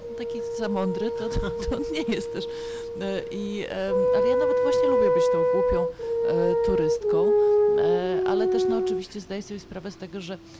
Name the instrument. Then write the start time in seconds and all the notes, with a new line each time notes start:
horn
0.00 A#4
3.87 B4
5.99 A#4
7.01 G#4
8.01 F#4